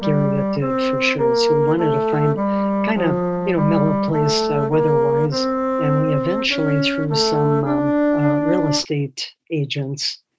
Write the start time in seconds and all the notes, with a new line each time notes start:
0.00 G3
0.59 C4
1.18 A#3
1.77 A3
2.35 G3
2.95 F3
3.56 G3
4.11 A3
4.70 A#3
5.30 C4
6.49 C#4
7.10 A3
7.64 D4